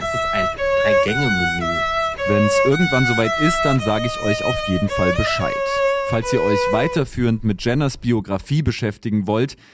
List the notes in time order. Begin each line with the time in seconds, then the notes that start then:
0.00 E5
0.57 C#5
1.07 F#5
1.60 E5
2.18 C#5
2.71 F#5
3.23 E5
3.78 D#5
4.89 C#5
5.15 D#5
5.26 E5
5.39 C#5
6.21 B4